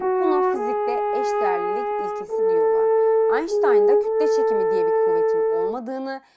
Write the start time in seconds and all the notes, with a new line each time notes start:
0.00 F#4
0.55 G#4
2.28 A4
3.47 G#4
4.03 A4